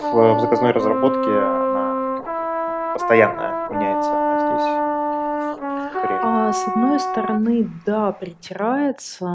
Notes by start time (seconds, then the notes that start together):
0.00 D4
0.74 C4
2.25 E4
2.98 F4
3.33 E4
3.71 D4
5.57 C#4
5.94 F#4